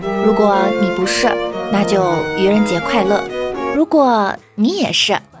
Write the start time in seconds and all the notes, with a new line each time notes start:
0.00 G3 G4 A#4 E5
0.48 A3 F4 C5 F5
1.02 A#3 A#4 D5
1.51 F#3 A#3 D#5
1.77 F3
2.01 D#3 D#4 F#5
2.51 G#3 B4 F5
2.77 A#3 C#4 C#5
3.04 F#4 F#5
3.28 B3 D#5
3.53 A#3 C#4 C#5